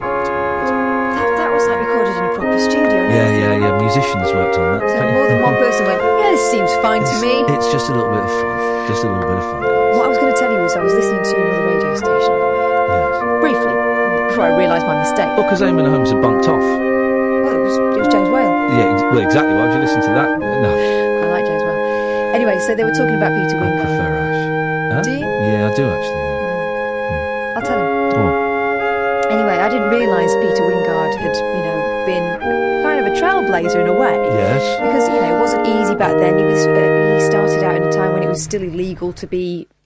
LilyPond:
<<
  \new Staff \with { instrumentName = "trumpet" } { \time 4/4 \tempo 4 = 50 cis''2 dis''4 f''4 | dis''4 f''4 d''2 | f''4 dis''4 f''4 d''4 | g''4 dis''2 f''4 |
g''4 gis''2 g''4~ | g''4 gis''2 f''4~ | f''4 ais''4 gis''4 g''4 | f''2 dis''2 | }
  \new Staff \with { instrumentName = "horn" } { \time 4/4 gis'4 ais'4 gis'4. ais'8 | c''2 ais'2 | c''4 ais'4 c''4 ais'4 | d''4 g'4 c''4. ais'8~ |
ais'4 c''2 ais'4~ | ais'4 c''2 gis'4 | cis''2 c''4 g'4 | c''4 ais'8 gis'8 g'2 | }
  \new Staff \with { instrumentName = "trombone" } { \time 4/4 f'2 dis'4 f'8 g'8 | gis'8 fis'8 f'2.~ | f'4 g'4 f'2 | d'4 dis'8 f'8 g'4 f'4 |
dis'8 d'8 dis'2.~ | dis'2. cis'4 | gis'4 ais4 dis'2~ | dis'4 d'4 ais2 | }
  \new Staff \with { instrumentName = "tuba" } { \time 4/4 cis'8 c'8 ais4 c'4 cis'4 | gis4 a4 ais2 | a4 g4 a4 ais4 | b4 c'2 d'4 |
dis'4 gis2 dis4~ | dis4 gis2 cis'4~ | cis'4 g4 gis4 ais4 | gis4 ais4 dis2 | }
>>